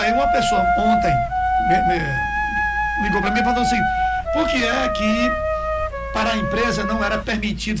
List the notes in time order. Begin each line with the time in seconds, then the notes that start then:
0.00 F5
1.29 F#5
1.94 G#5
3.22 F#5
4.24 E5
4.58 D#5
5.90 C#5